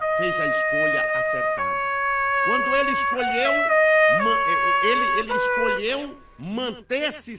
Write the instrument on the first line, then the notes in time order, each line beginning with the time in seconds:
trumpet
0.00 D#5
1.57 C#5
3.18 F#5
3.44 E5
3.69 D#5
4.19 C#5
5.29 B4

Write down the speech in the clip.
fez a escolha acertada. Quando ele escolheu, ele, ele escolheu manter-se